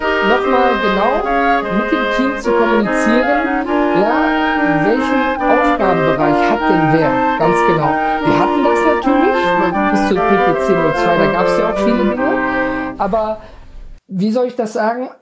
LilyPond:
<<
  \new Staff \with { instrumentName = "flute" } { \time 4/4 \tempo 4 = 148 dis''2. f''4 | dis''2 cis''4 dis''4 | f''8 fis''8 gis''4~ gis''16 g''4.~ g''16~ | g''16 gis''4 g''8 f''8 dis''4 f''8.~ |
f''16 g''4 a''4 ais''4 g''8.~ | g''16 ais''2 g''8. a''4 | g''4 f''4 e''4 f''8 e''8 | d''2 c''2 | }
  \new Staff \with { instrumentName = "oboe" } { \time 4/4 ais'4 c''2 cis''4 | c''2 ais'4 gis'4~ | gis'4 ais'2.~ | ais'16 c''4 d''4 c''4 ais'8.~ |
ais'4~ ais'16 c''4 d''4 ais'8.~ | ais'4~ ais'16 d''4 c''4.~ c''16 | d''8 b'8 d''4 c''2~ | c''4 b'4 g'2 | }
  \new Staff \with { instrumentName = "clarinet" } { \time 4/4 g'2 gis'2~ | gis'2 f'4 dis'4 | cis'8 dis'8 f'4 dis'2~ | dis'4~ dis'16 d'4 g'4 f'8.~ |
f'16 dis'2 f'4 dis'8.~ | dis'16 f'2 e'8. f'8 e'8 | d'4 g'2 f'8 g'8 | a'4 g'8 f'8 dis'2 | }
  \new Staff \with { instrumentName = "bassoon" } { \time 4/4 dis'4 c'4 gis4 cis'4 | gis2 ais4 c'4 | cis'4 d'4 dis'4~ dis'16 d'8.~ | d'16 c'4 b4 c'4 d'8.~ |
d'16 dis'4 c'4 ais4 dis'8.~ | dis'16 d'4 ais4 c'4 f8. | g4 a8 b8 c'8 b8 a8 g8 | f4 g4 c2 | }
>>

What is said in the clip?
nochmal genau mit dem Team zu kommunizieren, ja, welchen Aufgabenbereich hat denn wer ganz genau? Wir hatten das natürlich bis zur PPC 02, da gab es ja auch viele Dinge, aber wie soll ich das sagen?